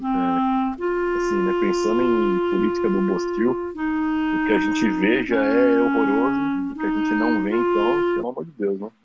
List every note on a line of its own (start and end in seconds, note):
0.00 0.75 C4
0.78 3.74 F4
3.74 5.24 D#4
5.27 6.75 C#4
6.75 7.48 D#4
7.48 8.23 F4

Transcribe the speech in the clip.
É, assim, né? Pensando em política do Bostil, o que a gente vê já é horroroso, o que a gente não vê, então, pelo amor de Deus, né?